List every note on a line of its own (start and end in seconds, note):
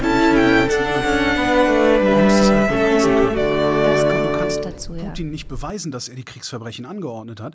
0.00 0.67 C#4
0.00 0.68 E4
0.00 1.35 A4
0.00 0.35 A5
0.35 0.68 G5
0.68 2.68 D4
0.68 1.03 D4
0.68 2.02 F#5
1.04 1.36 C#4
1.36 1.67 B3
1.36 2.68 B4
1.67 2.00 A3
2.00 2.67 G3
2.00 3.36 E5
2.68 3.37 A3
2.68 3.32 C#4
2.68 3.01 A4
3.01 3.33 G4
3.32 4.70 D3
3.32 4.65 A3
3.32 4.66 F#4
3.32 4.69 D5